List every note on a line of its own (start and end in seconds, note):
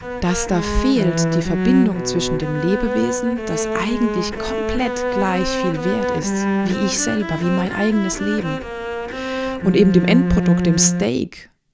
0.01 0.24 B3
0.24 0.48 A#3
0.50 0.96 G#3
0.96 1.44 E3
1.44 1.92 F#3
1.93 2.41 B2
2.41 3.36 B3
3.36 3.84 A3
3.84 4.32 G#3
4.35 4.79 A3
4.79 5.27 B3
5.27 5.75 C4
5.75 6.22 B3
6.22 6.70 G3
6.72 6.96 C4
6.96 7.20 D4
7.20 7.42 E4
7.42 7.66 C4
7.68 7.92 F4
7.92 8.16 E4
8.18 8.42 D4
8.42 8.61 C4
8.61 9.09 A#3
9.11 9.59 C4
9.61 11.04 F3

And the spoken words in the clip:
dass da fehlt die Verbindung zwischen dem Lebewesen, das eigentlich komplett gleich viel wert ist, wie ich selber, wie mein eigenes Leben, und eben dem Endprodukt, dem Steak